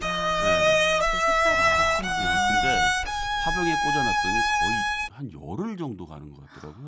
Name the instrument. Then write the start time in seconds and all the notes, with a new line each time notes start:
violin
0.01 D#5
1.00 E5
2.02 F#5
3.06 G#5